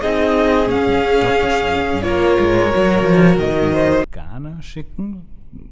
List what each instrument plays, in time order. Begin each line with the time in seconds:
0.00 cello C4, viola D#4, violin G#4 D#5
0.66 viola C#4, cello C#4, violin F5
2.02 cello A#3, viola F4, violin A#4 C#5
2.39 cello G#3
2.70 cello F#3, viola F#4
3.03 cello F3
3.36 cello D#3, violin D#5
3.72 violin C5